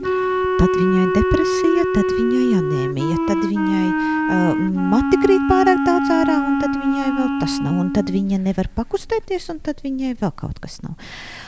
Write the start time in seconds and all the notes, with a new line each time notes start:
0.00 F#4
2.95 E4
3.52 D#4
4.72 C#4